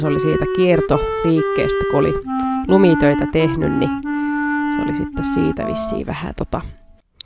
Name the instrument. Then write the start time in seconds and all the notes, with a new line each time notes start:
clarinet
0.00 F#4
0.69 G4
0.88 A4
1.34 G4
2.22 C4
2.65 D4
3.36 E4
3.57 C#4
4.01 D4
5.10 C#4
5.56 A3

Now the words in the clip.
se oli siitä kiertoliikkeestä, kun oli lumitöitä tehnyt, niin se oli sitten siitä vissiin vähän tota,